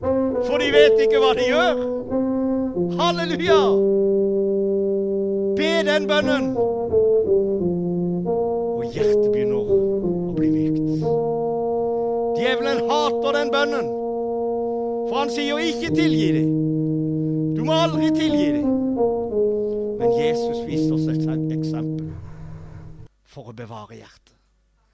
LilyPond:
\new Staff \with { instrumentName = "tuba" } { \time 4/4 \tempo 4 = 87 c'8 b8 a4 b4 c'4 | f4 g2.~ | g4 c'8 ais8 a8 g8 f4 | ais4 gis4 g8 f8 dis4 |
ais1~ | ais2. dis4~ | dis2 dis'8 d'8 c'8 ais8 | gis4 ais4 dis2 | }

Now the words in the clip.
for de vet ikke hva de gjør. Halleluja! Be den bønnen, og hjertet begynner å bli mykt. Djevelen hater den bønnen, for han sier ikke 'tilgi dem'. Du må aldri tilgi dem. Men Jesus viste oss et eksempel for å bevare hjertet.